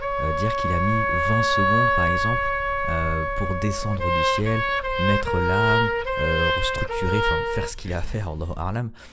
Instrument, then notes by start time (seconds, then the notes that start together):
oboe
0.00 C#5
3.99 C5
4.44 C#5
4.83 C5
5.25 A#4
6.05 C5
6.89 A#4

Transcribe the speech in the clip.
euh, dire qu'il a mis 20 secondes par exemple euh, pour descendre du ciel, mettre l'âme, restructurer, enfin faire ce qu'il a à faire, Harlem,